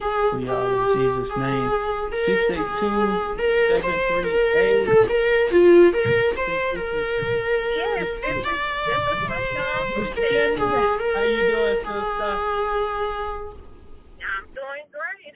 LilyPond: \new Staff \with { instrumentName = "viola" } { \time 4/4 \tempo 4 = 142 gis'4 g'2 gis'4~ | gis'4 ais'4 gis'2 | ais'4 c''4 ais'4. a'8 | ais'4 f'4 ais'4 c''4 |
ais'2.~ ais'8 c''8 | d''2 c''2 | ais'4 gis'4 ais'2 | gis'1 | }